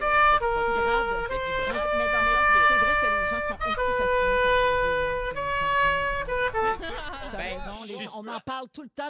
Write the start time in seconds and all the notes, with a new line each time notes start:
0.00 D5
0.41 A#4
1.29 C5
1.73 D5
3.59 D#5
3.77 B4
5.34 C#5
6.27 B4
6.53 A4